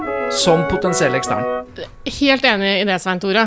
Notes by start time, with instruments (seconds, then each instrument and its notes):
0.00 tuba C#4, trombone G#4, horn C#5, trumpet E5
0.20 tuba B3
0.41 tuba A#3, trombone C#4, trumpet F#5
0.65 tuba G#3
0.83 tuba F#3, trombone F#4, horn B4, trumpet E5
1.02 horn A#4
1.23 tuba B3, horn B4, trumpet D#5